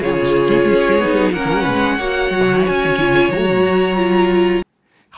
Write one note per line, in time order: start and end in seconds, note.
0.00 0.66 C#3
0.00 1.01 F4
0.00 1.32 G#4
0.00 1.31 C#5
0.66 0.98 C#4
0.98 1.30 B3
0.98 1.34 D#4
1.31 1.66 A#3
1.31 1.99 C#4
1.31 1.61 A#4
1.31 2.63 F#5
1.61 1.98 G#3
1.61 1.94 B4
1.98 2.30 A#3
1.98 2.98 F#4
1.98 4.61 C#5
2.30 2.63 F#3
2.66 3.30 C#4
2.66 3.31 G#5
2.98 3.31 F4
3.30 4.62 F#3
3.30 3.95 F#4
3.30 4.62 A#5
3.95 4.61 F4